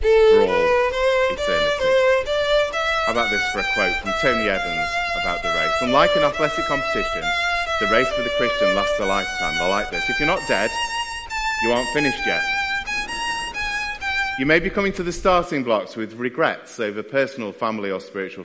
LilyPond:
\new Staff \with { instrumentName = "violin" } { \time 4/4 \tempo 4 = 133 a'4 b'4 c''4 d''4 | c''4 d''4 e''4 fis''4 | g''4 e''4 f''2 | e''4 d''4 e''2 |
f''4 e''4 d''2 | fis''2 g''4 ais''4~ | ais''4 a''4 ais''8 gis''8 g''4~ | g''8 gis''8 ais''4 gis''4 g''4 | }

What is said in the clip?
for all eternity. How about this for a quote from Tony Evans about the race? Unlike an athletic competition, the race for the Christian lasts a lifetime. And I like this. If you're not dead, you aren't finished yet. you may be coming to the starting blocks with regrets over personal, family, or spiritual